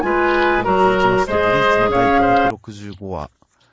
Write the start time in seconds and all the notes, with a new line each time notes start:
0.00 G#3 F4 B4 G#5
0.62 F#3 F#4 A#4 A#5
1.27 G#3 G#4 C5 D#5
1.88 C#4 C#5 F5
2.21 C5